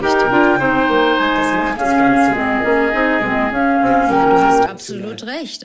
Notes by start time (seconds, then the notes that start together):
0.00 D#4 G4 A#4 G5
0.30 D4 F4
0.58 C4 D#4 C5
0.87 A#3
1.18 G#3 G#5
1.75 C#4 G#4 F5
2.29 G#3 C4
2.36 D#5
2.62 A#3 C#4
2.92 C4 D#4
3.20 G#3 C4
3.50 C#4 F5
3.81 C4
4.08 A#3 A#4 G5